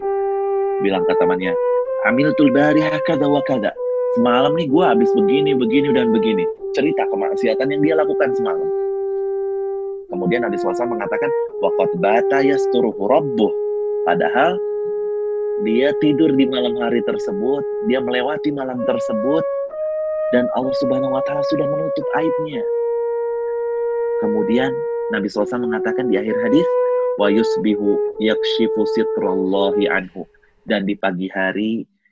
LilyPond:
\new Staff \with { instrumentName = "horn" } { \time 4/4 \tempo 4 = 64 g'4 a'8 b'8 c''2 | b'4 g'4 a'4 g'4~ | g'2~ g'8. f'4 ais'16~ | ais'16 gis'8 g'4 gis'2~ gis'16~ |
gis'1 | cis''4 dis''4 cis''4. b'8 | ais'2. fis'4 | b'4 a'8 gis'8 a'4. gis'8 | }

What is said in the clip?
bilang ke temannya, Amil bari kada wa kada. Semalam nih gue habis begini, begini, dan begini. Cerita kemaksiatan yang dia lakukan semalam. Kemudian Nabi SAW mengatakan, Waqat bata yasturuhu rabbuh. Padahal dia tidur di malam hari tersebut, dia melewati malam tersebut, dan Allah Subhanahu wa taala sudah menutup aibnya. Kemudian Nabi SAW mengatakan di akhir hadis, wa yusbihu yakshifu sitrallahi anhu. Dan di pagi hari